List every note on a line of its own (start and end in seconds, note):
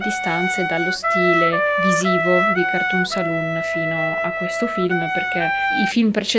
0.00 0.99 F#5
1.02 1.51 E5
1.51 2.03 D5
2.04 2.55 E5
2.55 3.06 F#5
3.10 4.89 E5
4.89 5.40 F#5
5.40 5.91 G5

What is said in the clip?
distanze dallo stile visivo di Cartoon Saloon fino a questo film perché i film precedenti